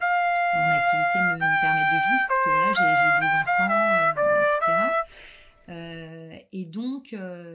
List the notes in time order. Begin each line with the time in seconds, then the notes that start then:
0.00 F5
1.40 G5
2.29 C5
2.75 F5
3.21 G5
3.46 F5
3.68 E5
4.16 D5
4.60 E5